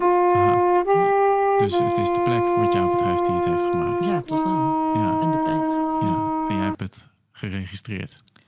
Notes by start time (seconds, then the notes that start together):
0.00 F4
0.83 G4
1.67 F4
4.26 D#4